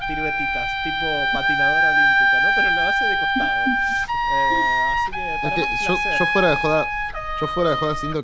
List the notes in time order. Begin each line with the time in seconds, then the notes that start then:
0.00 G5
4.08 A#5
5.12 G#5
7.13 D#5